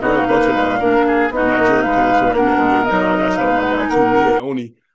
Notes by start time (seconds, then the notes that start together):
0.00 B3 D#4 F#4 D#5
0.15 F5
0.27 A#3 B4
0.55 G#3
0.79 A#3 D4 A#4
1.06 G#4
1.30 B3 D#4 F#4 D#5
1.58 A#3
1.82 G#3 B4 F5
2.32 A#3 D4 A#4 F#5
2.58 G#3
2.84 D#4 D#5
2.91 F#3
3.36 G#3 B4 F5
3.60 F#5
3.77 G#5
3.88 A#3 A#4 F#5